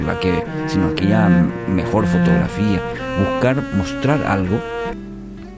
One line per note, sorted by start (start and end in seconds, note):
0.00 0.46 A#3
0.46 0.96 D#3
1.00 1.47 F3
1.47 1.97 A#2
1.98 2.45 F3
2.45 2.95 A#3
2.98 3.45 C4
3.45 4.44 C#4
4.47 4.93 A#3